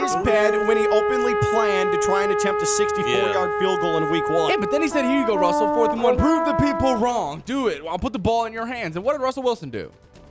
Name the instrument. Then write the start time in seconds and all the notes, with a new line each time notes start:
trombone
0.00 F#4
0.24 G#4
4.90 E4
5.33 D4
6.00 B3
6.17 E4